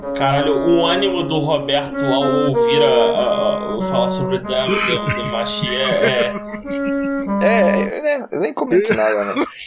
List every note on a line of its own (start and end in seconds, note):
0.00 1.89 C#3
1.90 2.19 C#4
2.19 2.51 C4
2.52 3.14 A#3
3.14 3.78 G#3
3.78 4.41 F#3
4.43 6.63 G#3
6.63 7.25 C#4
7.25 7.88 G3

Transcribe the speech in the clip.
Caralho, o ânimo do Roberto ao ouvir a, a- a- falar sobre o Dan do, Machi é, é- É, né, eu nem comento nada, né?